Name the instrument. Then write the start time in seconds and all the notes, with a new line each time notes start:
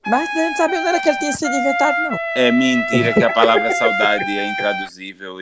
trumpet
0.04 G#5
0.68 G5
1.43 F5
2.09 E5
3.47 F5
4.17 G5